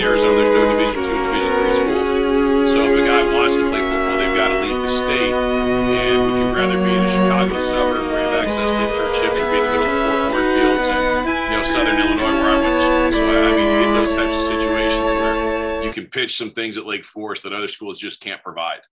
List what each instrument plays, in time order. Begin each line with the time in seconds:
0.00 cello G#3, viola D#4, violin G#4 B4
0.94 cello A#3, viola C#4, violin F#4 A#4
1.39 cello B3
1.88 cello C#4, violin G#4
2.82 violin F4
3.72 cello A#3, violin F#4 E5
4.68 cello B3, viola B3, violin D#5
5.62 cello B2
6.55 cello F#3, viola A#3, violin C#5
7.51 cello B3, viola D#4, violin D#5
7.96 cello A#3
8.45 cello G#3, viola G#4, violin B4
8.89 cello A#3
9.37 cello B3, violin E5
9.85 cello C#4
10.31 cello D#4, viola F#4, violin F#5
10.77 cello B3, viola D#4
11.23 viola E4, cello E4, violin G#5
11.72 cello D#4
12.17 cello C#4, violin C#5 A5
12.64 cello B3
13.12 cello A3, violin D5 B5
13.60 cello G#3
14.04 cello A3, violin C#5 A5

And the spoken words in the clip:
Arizona, there's no Division two and Division three schools. So if a guy wants to play football, they've got to leave the state. And would you rather be in a Chicago suburb where you have access to internships or be in the middle of four cornfields and, you know, Southern Illinois where I went to school? So, I, I mean, you get those types of situations where you can pitch some things at Lake Forest that other schools just can't provide.